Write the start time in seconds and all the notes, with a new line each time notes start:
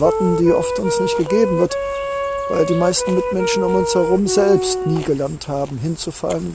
0.00 A4
0.41 B4
0.80 A#4
1.26 B4
1.67 C#5
2.96 B4
3.35 A#4
4.23 F#4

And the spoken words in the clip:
warten, die oft uns nicht gegeben wird, weil die meisten Mitmenschen um uns herum selbst nie gelernt haben, hinzufallen,